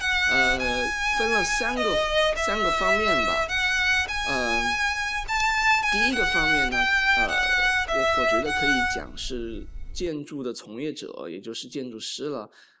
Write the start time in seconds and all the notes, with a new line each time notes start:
0.00 F#5
0.59 G#5
1.76 D#5
2.36 E5
3.48 F#5
4.08 G#5
5.28 A5
5.82 G#5
6.12 F#5
6.71 G5
7.28 F#5
7.87 E5
8.45 F#5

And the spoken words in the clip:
呃分了三个三个方面吧，嗯。第一个方面呢，呃，我我觉得可以讲是建筑的从业者，也就是建筑师了。